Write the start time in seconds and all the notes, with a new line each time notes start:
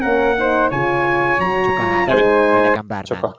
0.00 A#3 C#4 A#4 F#5
0.36 D#4 C5
0.69 C#3 F4 C#5 G#5
1.38 F#3 F#4 A#5
1.76 F4
2.07 G#3 D#4 C5 G#5